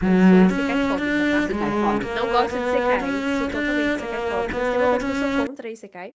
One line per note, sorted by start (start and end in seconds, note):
0.01 0.49 F#3
0.49 0.98 C#4
0.98 1.48 D4
1.51 2.01 G#3
2.02 2.50 A#3
2.50 3.00 B3
3.00 3.50 C#4
3.52 3.99 D4
3.99 4.49 A#3
4.52 5.00 B3
5.00 5.47 C#4